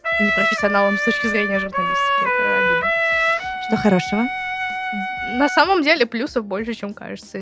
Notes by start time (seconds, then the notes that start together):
0.04 E5
0.57 D5
1.72 C#5
2.25 B4
2.82 E5
3.39 F#5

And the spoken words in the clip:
непрофессионалом с точки зрения журналистики. Это обидно. Что хорошего? на самом деле плюсов больше, чем кажется.